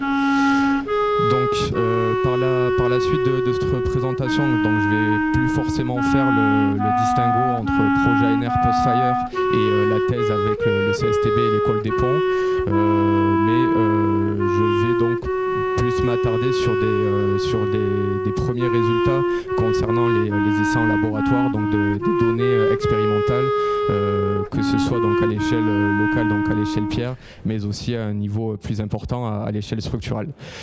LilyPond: \new Staff \with { instrumentName = "clarinet" } { \time 4/4 \tempo 4 = 71 cis'4 gis'4 fis'2~ | fis'4 dis'2 cis'4 | b4 cis'4 b4 fis'4 | gis'8 ais'8 gis'4 fis'4 e'4~ |
e'4 f'4 fis'2~ | fis'2 f'4 fis'8 f'8 | dis'4 cis'8 dis'8 f'8 g'8 gis'4~ | gis'4 cis'8 f'8 dis'2 | }